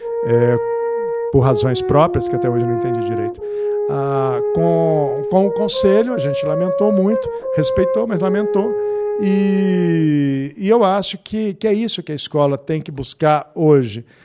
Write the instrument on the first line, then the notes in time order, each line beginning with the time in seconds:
horn
0.00 A#4
1.35 G#4
1.68 F#4
2.01 F4
3.38 G#4
5.41 A#4
5.72 C5
6.07 C#5
7.07 C5
7.23 A#4
7.42 C5
8.08 G#4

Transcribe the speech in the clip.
é, por razões próprias, que até hoje eu não entendi direito. Ah, com, com o conselho, a gente lamentou muito, respeitou, mas lamentou. E, e eu acho que, que é isso que a escola tem que buscar hoje.